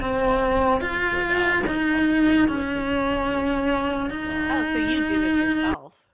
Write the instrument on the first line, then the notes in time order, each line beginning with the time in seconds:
cello
0.00 C4
0.80 F4
1.66 D#4
2.48 C#4
4.09 D#4